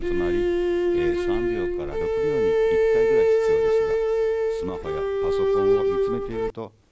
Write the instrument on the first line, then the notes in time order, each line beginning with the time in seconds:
viola
0.02 F4
1.91 A4
4.84 G4
6.32 A4